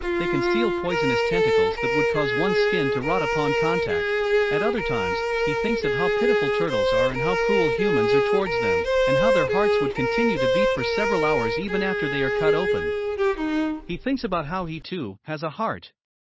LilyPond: \new Staff \with { instrumentName = "violin" } { \time 4/4 \tempo 4 = 139 f'2 ais'4 a'4 | ais'4 gis'2 ais'4~ | ais'4 gis'2 ais'4~ | ais'4. gis'2 c''8~ |
c''8 ais'4. gis'4. ais'8~ | ais'8 c''4. gis'4 ais'4 | c''4 ais'2 gis'4~ | gis'2~ gis'8 g'8 dis'4 | }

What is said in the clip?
they conceal poisonous tentacles that would cause one's skin to rot upon contact. At other times, he thinks of how pitiful turtles are and how cruel humans are towards them, and how their hearts would continue to beat for several hours even after they are cut open. He thinks about how he too has a heart.